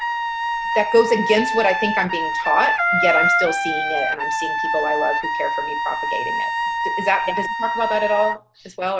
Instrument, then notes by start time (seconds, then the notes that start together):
trumpet
0.00 A#5
1.35 A5
2.09 A#5
2.44 A5
2.78 F5
3.45 G5
4.18 A5
5.22 A#5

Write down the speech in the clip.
that goes against what I think I'm being taught, yet I'm still seeing it and I'm seeing people I love who care for me propagating it. Is that, yeah. does he talk about that at all as well?